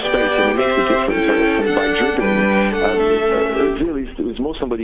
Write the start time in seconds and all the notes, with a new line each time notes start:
0.00 B3 G4 D5 G5
0.55 C4 C5 E5
1.08 C#4 E4 A4 G5
1.65 D4 F#5
2.19 G3 B4 G5
2.70 A3 A4 F#5
2.99 E5
3.25 C#4
3.52 G4